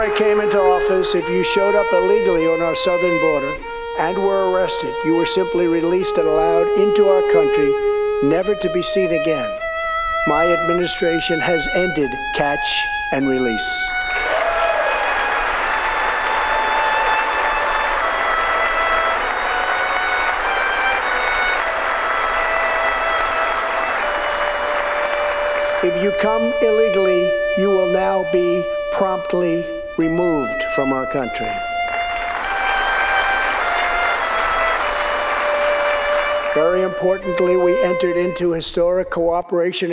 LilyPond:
\new Staff \with { instrumentName = "violin" } { \time 4/4 \tempo 4 = 50 gis'4 ais'4 c''4 ais'4~ | ais'4 gis'2 dis''4 | e''4 fis''4 gis''4 fis''4 | gis''4 a''2 e''4 |
fis''4 g''8 fis''8 e''2 | d''1~ | d''4 e''4 f''4 g''4 | f''8 e''8 d''2 c''4 | }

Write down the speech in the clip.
I came into office, if you showed up illegally on our southern border and were arrested, you were simply released and allowed into our country, never to be seen again. My administration has ended catch and release. If you come illegally, you will now be promptly removed from our country. Very importantly, we entered into historic cooperation